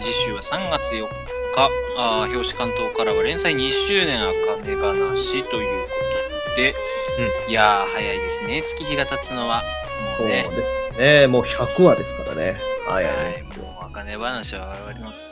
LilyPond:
\new Staff \with { instrumentName = "violin" } { \time 4/4 \tempo 4 = 143 b'4 cis''2 b'4~ | b'4 fis'4 b'4 a'4 | g'2 a'4 g'4~ | g'8 fis'8 b'4 c''4 d''4 |
c''2 ais'2~ | ais'4 c''8 cis''8 dis''4. cis''8~ | cis''4 c''4 cis''2~ | cis''2 c''8 ais'8 c''4 | }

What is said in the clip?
次週は3月4 日、あー表紙関東からは連載2周年あかね話というこ とで、うんいやー、早いですね。月日が経つのは。もうねそう。ですね。もう100話ですからね。はい、ははいい。もうあかね話は我々の